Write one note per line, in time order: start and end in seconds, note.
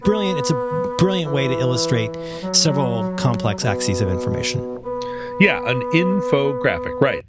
0.01 1.21 B3
1.23 2.41 E3
2.41 3.58 F#3
3.58 4.78 B2
4.82 7.21 B3